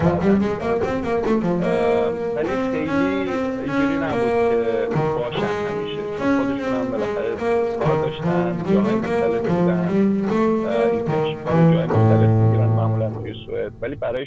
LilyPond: \new Staff \with { instrumentName = "double bass" } { \time 4/4 \tempo 4 = 146 f8 g8 gis8 ais8 c'8 ais8 a8 f8 | ais2 c'4 cis'4 | c'4 cis'4 ais2 | dis4 gis2 cis'4 |
c'4 gis4 ais4 dis4 | f4 g8 a8 ais4 f4 | g4 a4 ais4 dis4 | e4 a,2. | }